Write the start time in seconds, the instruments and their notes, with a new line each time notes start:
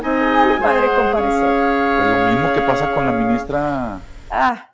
0.00 bassoon C4, clarinet D#4, oboe D#5, flute G#5
0.58 bassoon G#3, clarinet G#4, oboe C5
0.85 flute F#5
1.15 bassoon C#4, oboe C#5, flute F5